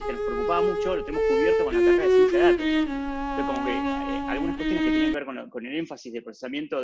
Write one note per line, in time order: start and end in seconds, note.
0.00 1.13 G#4
1.13 1.70 A4
1.71 2.00 F4
2.00 2.29 F#4
2.30 2.58 F4
2.58 2.86 D#4
2.86 4.58 C#4
4.58 5.14 D#4